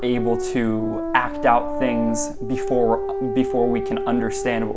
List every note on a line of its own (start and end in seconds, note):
0.00 0.59 F#4
0.63 1.21 E4
1.21 2.36 D4
2.36 4.74 G4